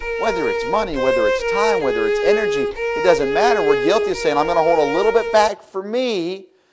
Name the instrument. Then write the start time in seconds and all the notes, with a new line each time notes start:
violin
0.00 A#4
0.94 C5
1.39 A#4
1.80 G#4
2.75 A#4
3.20 G#4
4.13 A#4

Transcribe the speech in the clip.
Whether it's money, whether it's time, whether it's energy, it doesn't matter. We're guilty of saying, I'm going to hold a little bit back for me